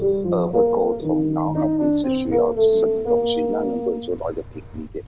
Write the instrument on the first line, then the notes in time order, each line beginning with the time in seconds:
tuba
0.00 G3
0.24 F3
0.53 A#3
1.02 D#3
1.54 D#4
1.78 D4
2.03 C4
2.30 A#3
2.55 A3
3.05 A#3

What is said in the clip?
呃，会沟通，然后看彼此需要什么东西，那能不能做到一个平衡点？